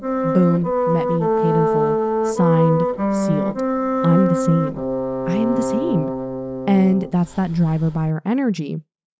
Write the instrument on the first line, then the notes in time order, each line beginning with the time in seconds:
bassoon
0.00 C4
0.63 B3
1.19 A3
2.34 B3
2.97 G3
3.53 C4
4.74 C3